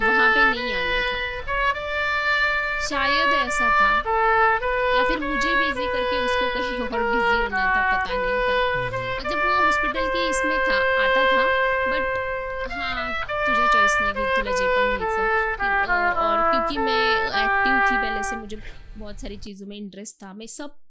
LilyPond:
\new Staff \with { instrumentName = "oboe" } { \time 4/4 \tempo 4 = 104 a'4 b'4. cis''8 d''4~ | d''4 cis''4 d''4 a'4 | b'4 cis''4 b'2 | ais'4 fis'4 b'4. c''8 |
d''4~ d''16 c''2~ c''8.~ | c''2 f''8 e''8 d''4~ | d''8 c''8 b'4 a'4 g'8 f'8 | e'4 a'4 g'2 | }